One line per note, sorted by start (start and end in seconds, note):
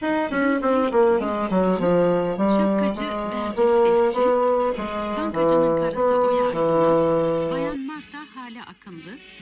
0.01 0.30 D#4
0.30 0.59 C#4
0.61 0.91 C4
0.91 1.19 A#3
1.19 1.49 G#3
1.50 1.79 F#3
1.79 2.37 F3
2.37 2.94 G3
2.94 3.54 G#3
3.55 4.13 A#3
4.13 4.72 B3
4.77 5.32 G#3
5.32 5.91 E3
5.94 6.52 B3
6.52 7.71 E3